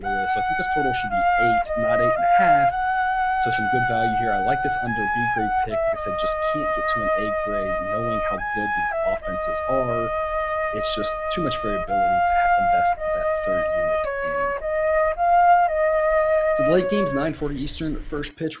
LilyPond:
\new Staff \with { instrumentName = "flute" } { \time 4/4 \tempo 4 = 111 fis''2 f''4 dis''4 | f''4 fis''2.~ | fis''4 gis''4 fis''8 e''8 dis''4~ | dis''2.~ dis''8 gis''8~ |
gis''8 e''8 dis''2.~ | dis''2 f''2 | dis''2 cis''4 dis''4 | f''4 dis''2 cis''4 | }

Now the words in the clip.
Louis. So I think this total should be eight, not eight and a half. So some good value here. I like this under B grade pick. Like I said, just can't get to an A grade knowing how good these offenses are. It's just too much variability to invest that third unit in. To the late games, 9:40 Eastern, first pitch.